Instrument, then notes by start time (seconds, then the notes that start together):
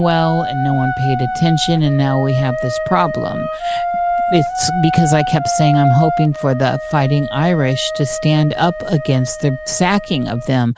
flute
0.00 F#5
1.82 D#5
3.58 F5
4.47 F#5
5.37 F5
6.25 D#5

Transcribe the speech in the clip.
well and no one paid attention and now we have this problem it's because I kept saying I'm hoping for the fighting Irish to stand up against the sacking of them.